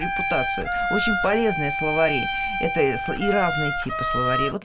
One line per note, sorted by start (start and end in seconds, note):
0.00 0.64 G5
0.64 1.28 F5
1.29 3.20 G5
3.20 3.84 F5
3.88 4.52 D#5